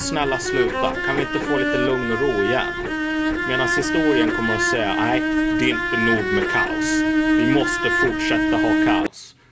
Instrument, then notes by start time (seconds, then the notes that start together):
cello
0.00 C#4
0.23 F4
0.45 F#4
0.73 C4
0.94 F4
1.20 D#4
1.44 D4
1.90 F4
2.87 D#4
3.35 F4
3.81 D#4
4.31 F4
4.76 D#4
5.71 F4
6.19 F#4
6.44 F4
6.67 D#4
7.60 F4
8.08 D#4